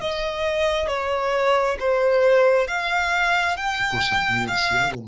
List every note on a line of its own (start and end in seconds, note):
0.00 0.87 D#5
0.87 1.77 C#5
1.79 2.67 C5
2.67 3.56 F5
3.56 4.46 G5
4.47 4.92 F5